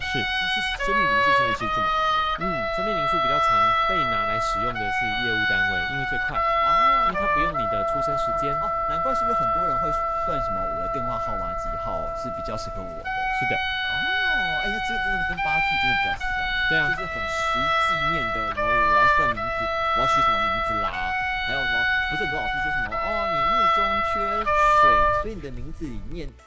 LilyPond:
\new Staff \with { instrumentName = "oboe" } { \time 4/4 \tempo 4 = 76 fis''4 cis''4 dis''4 e''4~ | e''2 fis''2 | e''4 d''8 e''2~ e''8~ | e''1~ |
e''8 fis''2. g''8~ | g''8 fis''4 e''2 d''8~ | d''8 e''2 fis''4.~ | fis''4 e''2 d''4 | }